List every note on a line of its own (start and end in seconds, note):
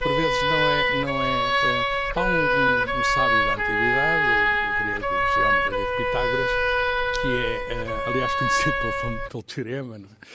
0.01 1.06 B4
1.06 2.13 C#5
2.15 2.86 B4
2.86 3.57 C#5
3.57 5.00 G#4
5.01 5.71 C#5
5.71 7.85 B4
7.86 9.29 C#5